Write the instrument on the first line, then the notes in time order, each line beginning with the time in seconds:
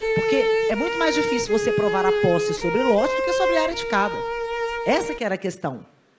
violin
0.00 A4
0.72 A#4
1.46 G#4
2.60 A#4
2.96 C5
3.71 A#4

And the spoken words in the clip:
Porque é muito mais difícil você provar a posse sobre lote do que sobre área edificada. Essa que era a questão.